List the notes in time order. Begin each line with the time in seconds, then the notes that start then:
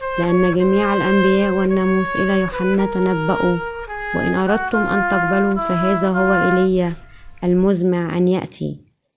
0.00 C5
0.26 C#5
0.59 C5
1.69 C#5
2.52 B4
2.77 A#4
3.87 G#4
4.46 F#4
4.71 F4
5.54 E4
6.13 F4